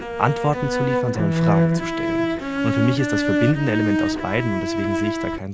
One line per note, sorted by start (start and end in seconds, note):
0.00 0.53 A#3
0.53 1.13 B3
1.18 1.78 E3
1.78 2.38 E4
2.39 2.98 C#4
2.98 3.55 D4
3.55 4.15 D#4
4.19 5.38 E4